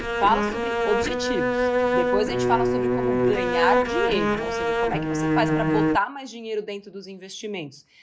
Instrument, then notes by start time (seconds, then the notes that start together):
cello
0.00 A#3
0.27 G#3
0.52 A#3
1.07 B3
2.29 B2
3.34 B3
3.86 A#3
4.12 G#3
4.38 A#3
4.93 D#3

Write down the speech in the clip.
Fala sobre objetivos. Depois a gente fala sobre como ganhar dinheiro, né? Ou seja, como é que você faz para botar mais dinheiro dentro dos investimentos.